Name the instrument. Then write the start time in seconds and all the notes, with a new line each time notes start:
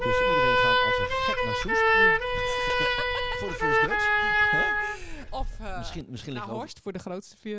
oboe
0.00 B4
1.09 C5
1.36 B4
1.67 A4
2.20 B4
3.60 A4
3.89 G#4